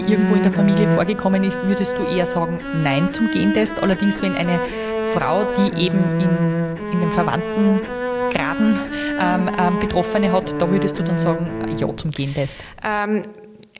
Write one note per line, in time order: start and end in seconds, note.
0.00 0.52 F#3
0.55 1.02 E3
1.02 2.59 B3
2.62 3.12 C#4
3.12 3.64 D#4
3.67 3.93 E4
3.95 4.18 D#4
4.18 4.43 C#4
4.43 4.69 B3
4.70 5.20 A3
5.20 5.71 B3
5.71 6.76 E3
6.78 7.30 G#3
7.31 7.83 A3
7.87 8.35 B3
8.35 8.88 C#4
8.88 9.39 D4
9.39 9.89 G#3
9.89 10.42 A3
10.42 10.94 D3
10.97 11.45 E3
11.45 11.97 A2